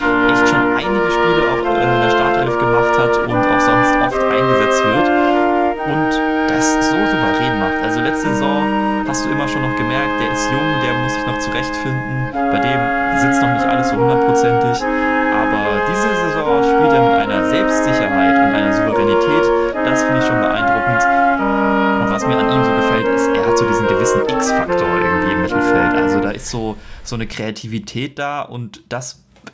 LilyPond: <<
  \new Staff \with { instrumentName = "flute" } { \time 4/4 \tempo 4 = 73 ais'4 d''4 f''4 d''4 | g''4 dis''4 f''4 g''4~ | g''2 ais''4 gis''4~ | gis''2. f''4~ |
f''4 fis''4 gis''2 | fis''8 f''8 dis''4 f''8 dis''8 cis''4 | dis''4 f''4 dis''2 | cis''4 c''8 cis''16 dis''16 c''4 ais'4 | }
  \new Staff \with { instrumentName = "oboe" } { \time 4/4 f'4 ais'4 c''4 ais'4 | d''4 c''4. ais'4.~ | ais'2. c''4~ | c''2. gis'4~ |
gis'4 ais'4 gis'4 c''4 | ais'4. gis'4. ais'4 | gis'8 fis'8 f'4 ais'4 c''4~ | c''8 ais'4 a'16 g'16 a'4 f'4 | }
  \new Staff \with { instrumentName = "clarinet" } { \time 4/4 d'4 f'2. | d'4 g'4 f'4 dis'4~ | dis'1~ | dis'2. cis'4~ |
cis'2 dis'4 gis'4 | cis'4 dis'4 cis'8 dis'8 f'4 | dis'4 cis'2 c'4 | cis'8 f'8 fis'8 c'8 f'8 dis'8 d'4 | }
  \new Staff \with { instrumentName = "bassoon" } { \time 4/4 ais,4 ais4 a4 ais4 | b4 c'4 d'4 dis'4~ | dis'2 g4 gis4~ | gis2. cis4 |
cis'8 c'8 ais4 c'4 gis4 | ais4 c'4 cis'4 ais4 | c'4 cis'4 g4 a4 | ais4 dis4 f4 ais,4 | }
>>